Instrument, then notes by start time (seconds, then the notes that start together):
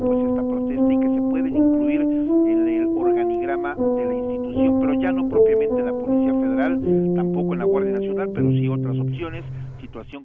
tuba
0.00 B3
0.75 C4
1.53 D4
2.26 E4
3.00 F4
3.77 B3
4.55 C4
5.32 A3
5.69 B3
6.06 C4
6.84 F3
7.60 G3
8.36 C3